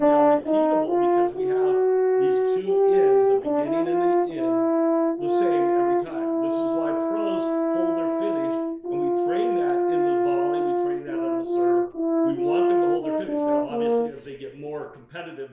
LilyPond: \new Staff \with { instrumentName = "horn" } { \time 4/4 \tempo 4 = 136 d'4 dis'4 f'4 fis'4~ | fis'2 g'4.~ g'16 d'16~ | d'16 e'8 f'4 e'2 f'16~ | f'4.~ f'16 e'2~ e'16~ |
e'1 | f'1~ | f'4 e'4 f'4 e'4 | f'4. dis'8 d'4 ais4 | }